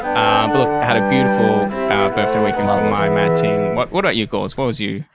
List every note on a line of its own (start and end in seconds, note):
0.00 0.21 B3
0.00 1.68 D4
0.00 0.44 B4
0.00 0.44 G5
0.24 0.44 C4
0.44 0.65 D4
0.44 0.87 A4
0.44 0.86 F#5
0.66 0.87 D3
0.86 1.71 G3
0.86 1.71 B4
0.86 1.70 G5
1.68 1.91 C4
1.68 2.52 E4
1.68 2.13 G4
1.68 2.09 E5
1.91 2.12 B3
2.09 2.54 A3
2.09 2.53 C5
2.09 2.93 F#5
2.53 2.96 B3
2.53 2.95 D#4
2.53 2.74 B4
2.77 2.98 A4
2.95 3.80 E3
2.95 3.79 B3
2.95 3.82 G#4
2.95 3.81 E5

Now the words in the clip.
Uh, but look, I had a beautiful uh, birthday weekend Lovely. for my mad ting. What What about you, Gauze? What was you?